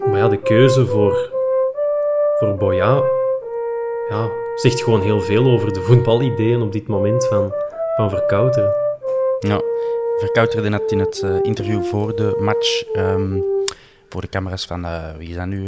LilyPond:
\new Staff \with { instrumentName = "horn" } { \time 4/4 \tempo 4 = 140 g'4 c''4 b'4 c''4 | d''2 c''2 | ais'1~ | ais'1 |
c''4. d''8 e''4 d''4~ | d''4 c''4 ais'2~ | ais'4 a'4 g'4 f'4 | ais'2 a'4 g'4 | }